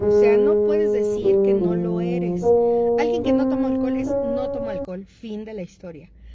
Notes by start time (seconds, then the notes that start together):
0.00 G#3
1.23 G3
1.60 F3
2.42 A#3
3.24 C4
4.06 C#4